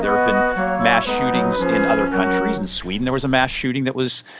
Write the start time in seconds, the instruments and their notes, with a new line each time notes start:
0.00 clarinet B3, bassoon B3, oboe F#4, flute D#5
0.53 bassoon F#3, clarinet A#3, flute C#5
0.78 oboe E4
1.04 bassoon G#3, clarinet B3, oboe D#4, flute B4
1.32 bassoon F#3
1.55 bassoon F3, clarinet C#4, oboe G#4
2.10 bassoon F#3, oboe F#4, flute A#4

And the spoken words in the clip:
There have been mass shootings in other countries. In Sweden, there was a mass shooting that was